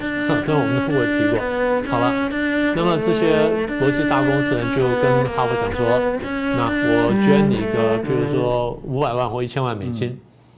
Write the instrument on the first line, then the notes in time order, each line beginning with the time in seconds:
cello
0.00 D4
0.46 C#4
0.90 D4
1.38 B3
1.86 C#4
2.30 D4
2.77 A3
3.68 D4
4.60 C#4
4.80 B3
5.25 A#3
5.73 B3
6.24 C#4
6.67 D4
7.07 G3
7.60 A3
8.03 D3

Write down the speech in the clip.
的， 这我们都会提过。好了，那么这些国际大公司人就跟哈佛讲说，那我捐你个，譬如说五百万或一千万美金，